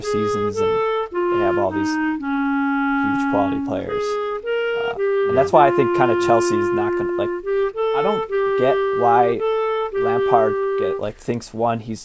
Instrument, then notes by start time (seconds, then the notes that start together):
clarinet
0.00 G#4
0.53 A4
1.12 F4
1.66 D#4
2.18 C#4
3.85 G#4
4.42 A#4
4.95 G4
5.50 F4
7.43 G4
7.73 A4
8.29 G4
9.36 A4
9.91 G4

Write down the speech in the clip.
seasons, and they have all these huge quality players, uh, and that's why I think kind of Chelsea's not gonna like. I don't get why Lampard get like thinks one he's